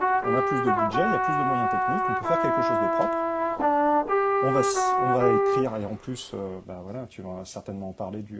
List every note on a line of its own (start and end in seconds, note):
0.00 0.23 F#4
0.23 0.66 G4
0.66 0.77 F#4
0.78 0.89 E4
0.93 2.24 F#4
2.24 3.59 E4
3.60 4.05 D4
4.08 4.75 G4
4.75 5.19 F#4
5.19 5.65 G4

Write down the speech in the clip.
on a plus de budget, il y a plus de moyens techniques, on peut faire quelque chose de propre. On va, on va écrire et en plus, euh, bah voilà, tu vas certainement en parler du,